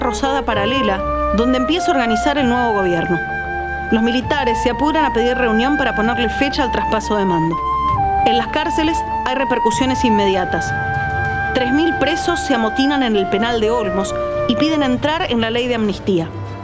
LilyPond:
\new Staff \with { instrumentName = "flute" } { \time 4/4 \tempo 4 = 128 gis'8 ais'8 c''4 d''4 dis''8. f''16~ | f''4 g''2.~ | g''4 a''4 ais''4 g''4~ | g''2 a''4 ais''4 |
c'''4 g''4 a''2 | ais''4 a''4 g''2~ | g''1 | f''4 dis''4 d''2 | }